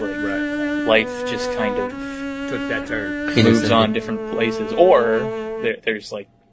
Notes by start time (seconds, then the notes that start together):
0.00 D4
0.95 B3
1.90 C#4
2.86 D4
3.81 A3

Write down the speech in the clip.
Like Right. life just kind of Took that turn. Moves on different places, or there, there's like